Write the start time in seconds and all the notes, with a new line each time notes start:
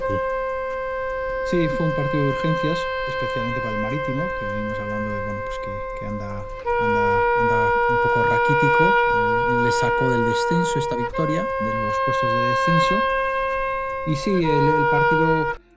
0.00 C5
6.65 A#4
11.13 C5
14.42 A#4